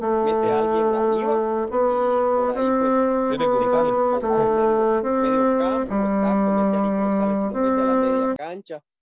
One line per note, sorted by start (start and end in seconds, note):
0.00 1.67 A3
1.70 2.54 B3
2.54 3.36 C4
3.36 4.20 B3
4.21 5.02 A3
5.02 5.85 C4
5.89 7.52 G3
7.52 8.36 C4